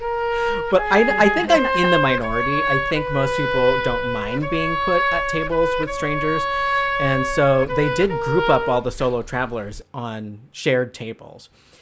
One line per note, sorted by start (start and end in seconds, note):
0.00 0.73 A#4
0.76 1.47 G#4
1.47 2.20 C5
2.22 2.94 C#5
2.94 4.40 B4
4.41 5.50 C#5
5.50 5.86 B4
5.86 7.68 C#5
7.68 8.05 B4
8.09 8.82 A#4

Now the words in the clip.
but I, I think I'm in the minority. I think most people don't mind being put at tables with strangers. And so they did group up all the solo travelers on shared tables.